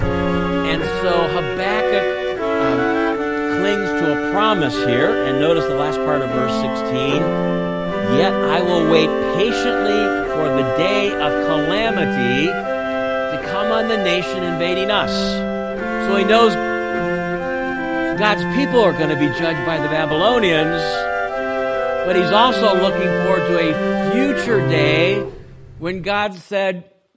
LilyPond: <<
  \new Staff \with { instrumentName = "clarinet" } { \time 4/4 \tempo 4 = 76 cis''2 d''4 e''8 fis''16 g''16 | fis''2 d''4 e''4~ | e''4 d''2. | f''4 e''4 d''4 g''8. f''16 |
e''4 d''4 e''2 | f''2 g''4 a''4~ | a''2 g''8 f''8 e''4 | f''8 e''8 d''2 c''4 | }
  \new Staff \with { instrumentName = "clarinet" } { \time 4/4 gis'4 ais'4 b'4 a'4~ | a'2 g'2 | a'2 g'2~ | g'2. b'4 |
c''4 d''4 c''2~ | c''1~ | c''4 d''2 c''4~ | c''2~ c''8 b'8 g'4 | }
  \new Staff \with { instrumentName = "cello" } { \time 4/4 cis'4 fis'2 e'4 | d'2. c'4~ | c'2 b4 c'4 | d'4 c'4 d'4 g'4~ |
g'1 | f'2~ f'8 e'8 f'4~ | f'2 g'2 | f'8 g'8 a'4 g'8. f'16 e'4 | }
  \new Staff \with { instrumentName = "double bass" } { \time 4/4 f4 fis4 b4 cis'4 | d'2 b4 c'4 | a4 f4 g4 a4 | b4 c'4 b4 g4 |
c'4 b4 c'4 g4 | a4. f8 c'4 f4 | f'8 e'8 d'8 c'8 b4 c'8 b8 | a8 g8 f4 g4 c4 | }
>>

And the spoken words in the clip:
And so Habakkuk um, clings to a promise here, and notice the last part of verse 16. Yet I will wait patiently for the day of calamity to come on the nation invading us. So he knows God's people are going to be judged by the Babylonians, but he's also looking forward to a future day when God said,